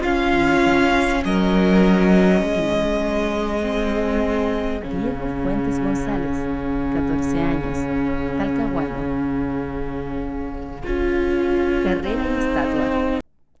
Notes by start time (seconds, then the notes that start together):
0.00 C#4 F4 F5
1.24 F#3 A#4 D#5
2.42 G#3 G#4
3.61 C4
4.82 C#3 C#4 F5
10.83 C#4 F4
12.03 C4 D#4